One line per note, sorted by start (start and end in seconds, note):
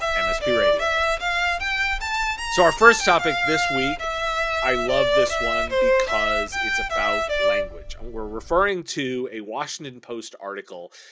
0.00 0.40 E5
0.41 0.79 D5
0.79 1.19 E5
1.19 1.59 F5
1.59 1.99 G5
2.00 2.37 A5
2.37 2.77 A#5
2.80 2.99 A5
2.99 3.18 G5
3.18 3.98 F5
3.98 4.88 E5
4.88 5.28 D5
5.29 5.69 E5
5.70 6.07 C5
6.07 6.47 E5
6.51 6.89 G5
6.89 7.29 E5
7.29 7.69 D5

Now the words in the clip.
MSP Radio. So our first topic this week, I love this one because it's about language. And We're referring to a Washington Post article